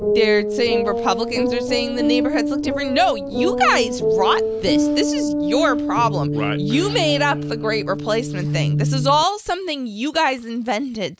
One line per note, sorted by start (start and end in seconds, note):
0.00 0.66 G#3
0.68 1.34 A#3
1.35 1.68 B3
1.68 1.97 C#4
1.97 2.63 D4
2.66 3.32 C#4
3.34 3.99 B3
3.99 4.65 A3
4.66 5.96 D4
5.96 9.23 D3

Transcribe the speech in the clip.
They're saying Republicans are saying the neighborhoods look different. No, you guys wrought this. This is your problem. Right. You made up the great replacement thing. This is all something you guys invented.